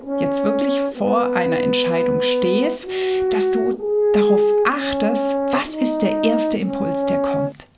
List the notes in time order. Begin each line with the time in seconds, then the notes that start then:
0.00 C#4
0.95 B3
2.83 F#4
3.78 G#4
4.70 C#4
5.65 D#4
6.58 C#4